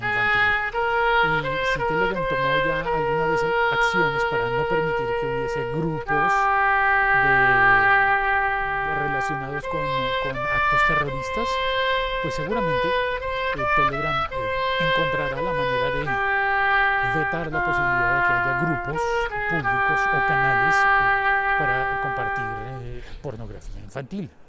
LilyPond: \new Staff \with { instrumentName = "oboe" } { \time 4/4 \tempo 4 = 84 gis'4 ais'4 c''8 ais'8 c''4 | ais'1~ | ais'8 g'2.~ g'8~ | g'4. c''4 d''4 c''8~ |
c''4. b'4 c''8 d''8 e''8 | c''4. b'4 g'4.~ | g'8 f'2 ais'8 gis'8 g'8~ | g'1 | }